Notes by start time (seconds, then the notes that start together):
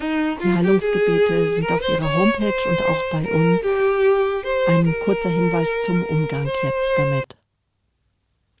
0.00 D#4
0.39 F4
0.63 G4
0.81 G#4
1.61 A#4
1.80 C5
2.01 C#5
2.40 C5
3.24 A#4
3.63 G4
4.43 C5
4.84 A#4
6.44 C5